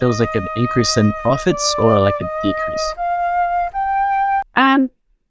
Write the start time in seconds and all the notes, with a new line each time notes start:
0.00 D#5
1.48 D5
2.20 D#5
2.96 F5
3.72 G5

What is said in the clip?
there was like an increase in profits or like a decrease? And